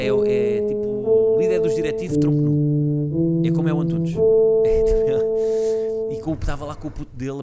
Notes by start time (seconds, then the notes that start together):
0.00 G#3
1.03 A3
2.08 D3
3.10 E3
4.15 A3